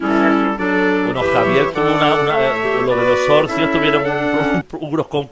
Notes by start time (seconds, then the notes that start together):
0.00 G3 C#4 E4 A4
0.57 F#3 D4 A4 D5
1.14 E3 G4 B4 E5
1.43 C#5
1.73 D3 A4 D5 F#5
2.29 A3 C#5 E5
2.62 G4
2.87 B3 F#4 B4 D5
3.45 C#4 E4 A4 E5
4.04 D4 F#5
4.33 C#4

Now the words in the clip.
La verdad es que sí. Bueno, Javier tuvo una, una eh, lo de los sorcios tuvieron un, pro- un unos,